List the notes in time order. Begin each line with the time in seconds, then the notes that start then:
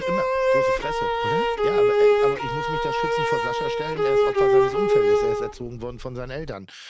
0.00 C5
0.81 A#4
1.57 G#4
2.38 A#4
3.96 G#4
4.35 G4
4.73 G#4